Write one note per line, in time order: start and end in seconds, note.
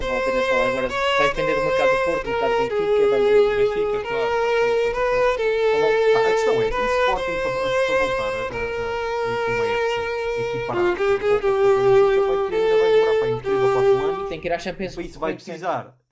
0.00 0.89 C5
0.89 1.34 C#5
1.34 2.24 C5
2.24 2.69 A#4
2.69 4.03 G#4
4.03 4.93 A#4
4.93 5.37 B4
5.37 6.70 A4
6.70 7.15 B4
7.16 8.50 C5
8.52 10.73 A#4
10.73 10.95 F4
10.97 11.20 G4
11.21 11.41 G#4
11.41 12.50 G4
12.50 13.40 A4
13.43 14.33 G4